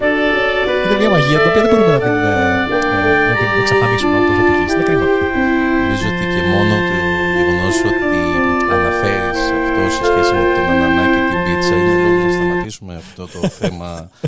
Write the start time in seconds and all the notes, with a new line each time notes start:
0.00 D4 F#4 A4 D5
0.32 C#4
0.66 B3 B4
0.99 D5
1.33 A3 A4 E5
1.68 C#5
1.99 D4 D5 F#5
2.33 C4
2.67 A#3 D4 G5
3.01 A3
3.33 G3 G4 A#5
4.00 D4 F4 A5
4.66 E4 G4 G5
4.99 C5
5.30 C4 E4
5.99 F3 F4 A5
7.33 F4
7.68 E4
8.00 D4 D5
8.33 C4
8.67 A#3 G5
9.32 E4 C5
10.00 A3 F4 F5
10.33 A#3 G5
10.66 C4 E4
11.32 F3 F4 A5